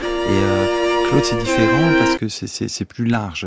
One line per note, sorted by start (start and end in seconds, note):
0.00 1.45 A#3
0.00 1.45 F4
0.00 1.44 D5
0.00 1.45 A#5
1.44 2.17 C4
1.44 2.17 E4
1.44 1.80 C5
1.44 2.17 G5
1.81 2.17 A#4